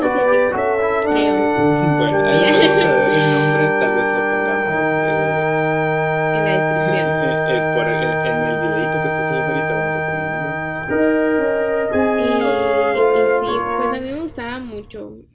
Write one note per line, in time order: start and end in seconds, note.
0.00 0.52 B3
0.00 0.26 F#4
0.00 0.54 B4
0.00 0.53 D5
0.26 0.51 G4
0.51 1.04 C#4
0.51 0.77 F#4
0.51 2.09 A4
0.51 1.06 E5
0.81 1.03 E4
1.03 4.65 D4
1.03 1.55 D4
1.03 2.10 F#5
1.57 2.09 D3
2.09 4.66 G3
2.09 10.89 A#4
2.09 11.92 G5
4.66 10.87 D#3
4.66 10.87 D#4
10.89 11.37 D#4
10.89 11.91 A#4
10.89 12.44 D#5
11.37 11.89 C#4
11.91 12.43 C4
11.91 12.95 G#4
11.91 12.40 G#5
12.40 12.95 C#4
12.40 12.94 C#5
12.40 13.43 F5
12.94 13.46 A3
12.94 13.99 F4
12.94 13.45 C5
13.46 13.99 A#3
13.46 13.98 A#4
13.46 13.98 C#5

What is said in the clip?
asiático. Creo. Bueno, ahí vamos a ver el nombre, tal vez lo pongamos. Eh, en la descripción. Eh, eh, por, eh, en el videito que está saliendo ahorita vamos a poner el nombre. Y, y sí, pues a mí me gustaba mucho.